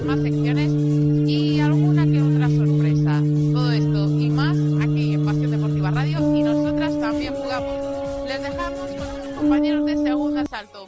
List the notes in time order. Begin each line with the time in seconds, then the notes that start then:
0.00 D3
6.15 D4
7.23 C#4
9.38 D4